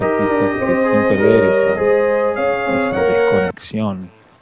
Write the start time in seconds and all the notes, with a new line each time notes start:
0.00 D#4 G4 A#4 D#5
0.27 D4
0.59 C4 C5
0.84 G#4
1.19 G3 A#4 C#5
1.76 G#3 G#4 C5
2.35 C#4 C#5 F5
2.64 C4
2.92 A#3 A#4 F#5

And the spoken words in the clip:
artistas que sin perder esa, esa desconexión,